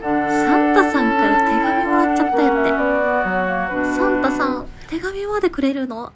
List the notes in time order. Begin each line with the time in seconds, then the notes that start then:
0.00 D3 D4 A4 F#5
0.49 D4
0.91 C#4 E4 A5
1.15 D4
1.41 E4
1.63 G5
1.84 D4 F#5
2.31 A#3 C#4 F#4
2.55 E5
2.76 B3 D5
3.02 B3
3.23 F#3 C#5
3.45 A#3
3.68 B2 D4 B4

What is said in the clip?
サンタさんから手紙もらっちゃったよって。サンタさん、手紙までくれるの？